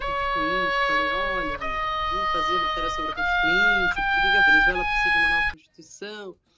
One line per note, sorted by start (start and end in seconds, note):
0.00 1.58 C#5
1.60 3.16 D#5
3.16 3.95 F5
3.95 4.74 G5
4.74 5.53 G#5